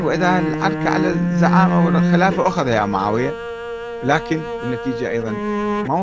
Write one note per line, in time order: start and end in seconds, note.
0.00 1.11 D#3
1.11 2.29 F3
2.36 5.26 A#3
5.26 5.84 G#3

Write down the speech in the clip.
وإذا العركة على الزعامة والخلافة أخذها معاوية. ولكن بالنتيجة أيضا ما